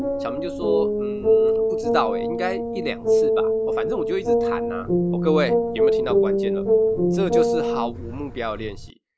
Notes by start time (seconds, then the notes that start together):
0.00 C#4
0.61 G#3
1.23 A3
1.83 A#3
3.04 A3
4.25 A#3
4.88 F3
5.47 A#3
5.76 A3
6.09 G3
6.66 A3
6.97 F3
7.29 A#3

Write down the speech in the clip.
小明就说：“嗯，不知道，诶，应该一两次吧。哦，反正我就一直弹呐。哦，各位有没有听到关键了？这就是毫无目标的练习，